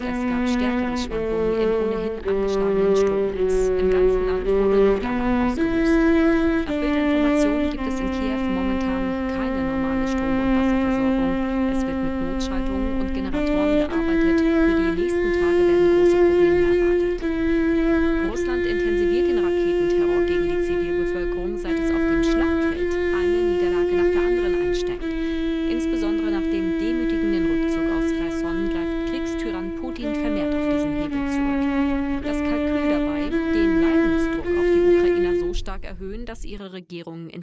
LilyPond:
\new Staff \with { instrumentName = "viola" } { \time 4/4 \tempo 4 = 54 b4 a4 g4 fis4 | g8 b8 e'4 d'4 c'4~ | c'1 | d'8 e'4 f'2 e'8~ |
e'8 f'2. e'8~ | e'8 f'2 e'4.~ | e'2. d'4 | cis'4 d'4 e'4 f'4 | }